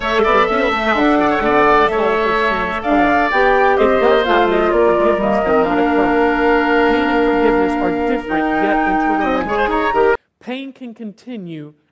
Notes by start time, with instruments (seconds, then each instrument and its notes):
0.00 bassoon A3, clarinet A4, oboe C#5, flute E5
0.23 bassoon B3, oboe D5
0.46 bassoon C#4, oboe E5
0.70 bassoon A3
0.94 bassoon D4, flute F#5
1.19 oboe D5
1.30 oboe C#5
1.40 bassoon D3, oboe D5
1.87 bassoon A3, oboe C#5, flute E5
2.82 bassoon D4, oboe D5, flute F5
3.30 bassoon B3, clarinet G4, flute G5
3.77 bassoon C4, oboe C5, flute D#5
4.00 bassoon A#3
4.24 bassoon A3, clarinet F4, flute F5
4.49 flute D#5
4.71 bassoon A#3, oboe A#4, flute D5
4.99 bassoon G#3
5.17 bassoon G3, clarinet A#3, flute D#5
5.45 bassoon D#3, clarinet C4
5.63 bassoon A#3, clarinet D4, flute F5
8.25 clarinet D#4, bassoon D#4, flute G5
9.19 bassoon C4, oboe D#5
9.34 flute G#5
9.44 bassoon G#3, clarinet G#4, oboe C#5
9.57 oboe C5
9.67 bassoon D#4, oboe C#5, flute A#5
9.92 bassoon D#3, clarinet G4, oboe A#4